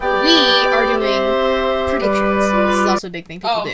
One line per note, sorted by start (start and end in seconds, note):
0.00 1.00 B3
0.00 2.52 G4
0.00 1.00 D5
0.00 0.99 G5
1.00 2.00 C4
1.00 2.00 C5
1.00 2.01 E5
2.00 2.99 G3
2.00 2.99 B4
2.00 2.99 D5
2.52 2.99 F4